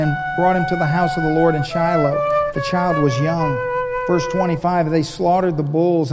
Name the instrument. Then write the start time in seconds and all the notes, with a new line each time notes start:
flute
0.00 F#5
1.70 E5
2.11 D5
2.54 C#5
3.37 B4